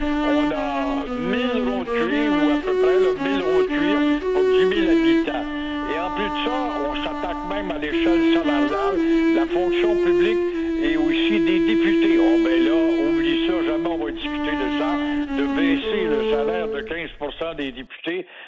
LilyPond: \new Staff \with { instrumentName = "viola" } { \time 4/4 \tempo 4 = 114 d'4 cis'4 b4. ais8 | d'4 fis'4 cis'8 fis'8 d'4 | fis'4 e'4 d'2~ | d'2. e'4 |
d'8 g'8 e'4 f'2 | e'1~ | e'2. d'4~ | d'4 cis'4 a2 | }